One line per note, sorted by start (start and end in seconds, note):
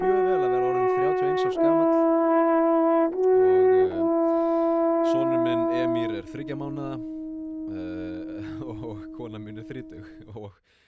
0.00 1.55 F#4
1.55 3.11 E4
3.12 3.90 F#4
3.90 6.23 E4
6.23 10.32 D#4